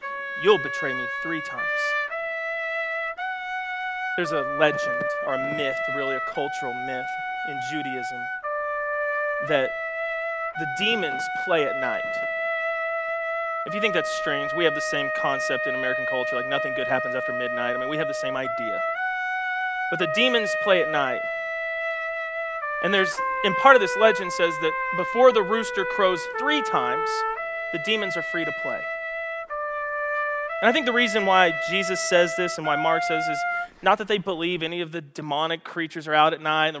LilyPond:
\new Staff \with { instrumentName = "trumpet" } { \time 4/4 \tempo 4 = 57 cis''4. d''8 e''4 fis''4 | d''4 e''4 fis''2 | d''4 e''4 fis''4 e''4~ | e''4 dis''2.~ |
dis''4. e''8 fis''4 dis''4 | e''4. d''8 c''8 b'8 c''4 | b'4 a'4 e''2 | d''4 e''2 f''4 | }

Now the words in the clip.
you'll betray me three times. There's a legend or a myth, really a cultural myth in Judaism, that the demons play at night. If you think that's strange, we have the same concept in American culture like nothing good happens after midnight. I mean, we have the same idea. But the demons play at night. And there's, in part of this legend says that before the rooster crows three times, the demons are free to play. And I think the reason why Jesus says this and why Mark says this is not that they believe any of the demonic creatures are out at night and the